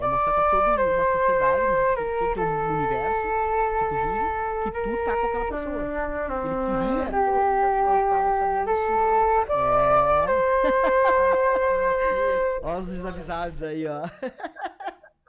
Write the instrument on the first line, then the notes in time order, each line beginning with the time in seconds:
flute
0.00 D5
0.77 C5
1.96 A#4
2.36 A4
4.72 A#4
5.51 D4
6.28 C4
7.11 G4
8.66 A4
9.48 D5
10.27 C5